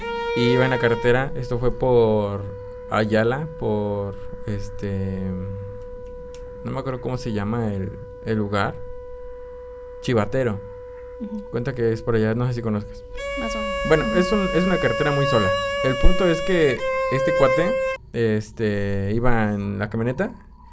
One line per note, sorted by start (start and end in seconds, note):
0.00 1.17 A#4
1.17 13.17 B4
13.17 16.77 C#5
16.78 17.96 C5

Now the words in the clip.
y iba en la carretera, esto fue por Ayala, por este, no me acuerdo cómo se llama el, el lugar, Chivatero. Cuenta que es por allá, no sé si conozcas. Más o menos. Bueno, es, un, es una carretera muy sola. El punto es que este cuate este, iba en la camioneta